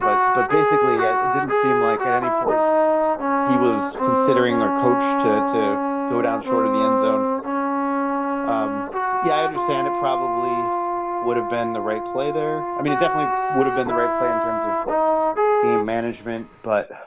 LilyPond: \new Staff \with { instrumentName = "trombone" } { \time 4/4 \tempo 4 = 121 fis'4 gis'4 fis'4 gis'4 | fis'8 e'8 dis'4. cis'4. | c'4 cis'2.~ | cis'4 c'2 cis'4~ |
cis'2 fis'4~ fis'16 f'8.~ | f'1~ | f'2 fis'2 | e'2 dis'4 gis'4 | }